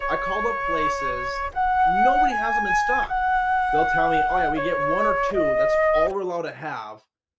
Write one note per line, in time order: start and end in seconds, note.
0.00 1.51 C#5
1.53 2.29 F#5
2.29 3.05 G#5
3.08 4.56 F#5
4.56 5.32 C#5
5.32 6.08 D#5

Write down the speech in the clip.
I called up places. Nobody has them in stock. They'll tell me, "Oh yeah, we get one or two. That's all we're allowed to have,"